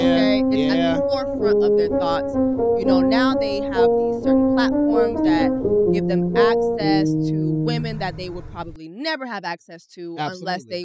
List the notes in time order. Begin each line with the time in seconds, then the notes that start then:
0.00 C4
0.91 C#4
1.38 G#3
1.90 C#4
2.33 C4
2.58 A#3
2.84 C4
3.31 C#4
3.75 A#3
4.24 C4
4.71 D4
4.92 A#3
5.14 D#4
5.38 C4
5.63 G#3
5.85 F3
6.34 A#3
6.80 D#3